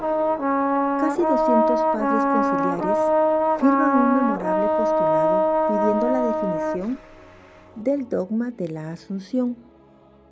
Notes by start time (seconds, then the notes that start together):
0.00 D#4
0.38 C#4
1.19 D#4
1.98 C#4
2.80 D#4
3.59 C#4
4.40 D#4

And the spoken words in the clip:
Casi 200 padres conciliares firman un memorable postulado pidiendo la definición del dogma de la Asunción.